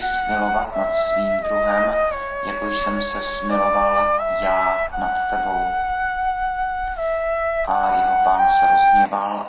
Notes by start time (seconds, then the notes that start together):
0.00 F#5
0.72 E5
1.42 D#5
2.11 C#5
3.49 D5
4.18 E5
4.90 F#5
6.96 E5
7.68 F#5
8.38 G5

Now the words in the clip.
smilovat nad svým druhem, jako jsem se smiloval já nad tebou. A jeho pán se rozhněval